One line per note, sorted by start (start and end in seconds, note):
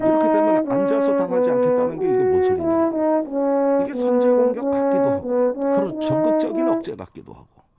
0.00 0.64 D#4
0.64 1.28 C#4
1.28 1.93 B3
1.96 2.58 F#4
2.58 2.91 E4
2.91 3.23 D#4
3.24 3.90 C#4
3.92 4.55 B3
4.55 5.21 C#4
5.22 5.54 B3
5.54 5.86 C#4
5.88 6.49 D#4
6.49 6.82 E4